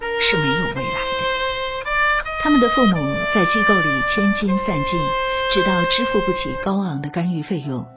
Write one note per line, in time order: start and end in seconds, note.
0.01 0.75 A#4
0.75 1.85 C5
1.85 2.22 D5
2.24 2.95 D#5
2.95 4.43 D5
4.47 6.67 C5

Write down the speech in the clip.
是没有未来的。他们的父母在机构里千金散尽，直到支付不起高昂的干预费用。